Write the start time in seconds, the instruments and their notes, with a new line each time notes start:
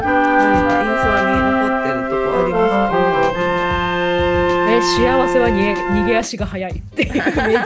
0.00 bassoon B3, clarinet D4, oboe G4, flute G5
0.64 flute F5
0.84 bassoon C4, clarinet C4, flute E5
2.07 clarinet G4, oboe C5
2.30 bassoon B3
2.49 bassoon A3, clarinet A4, flute F5
2.69 bassoon G3
2.89 bassoon F3, clarinet G4, flute G5
3.12 bassoon E3
3.33 bassoon F3, clarinet F4, flute A5
5.84 bassoon F4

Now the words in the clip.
何か印象に残ってるとこありますか？まなみんは。え、幸せは逃げ逃げ足が早いっていう名言。